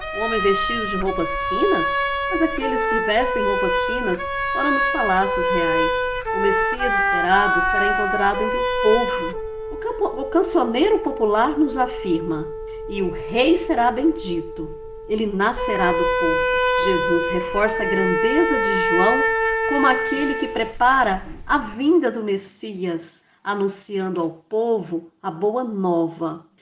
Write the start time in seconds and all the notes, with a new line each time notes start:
0.00 D#5
1.06 C#5
2.60 A4
3.16 B4
4.18 C#5
5.21 B4
6.24 A4
6.78 G4
7.27 F#4
8.33 B4
9.33 A4
15.56 B4
17.63 A4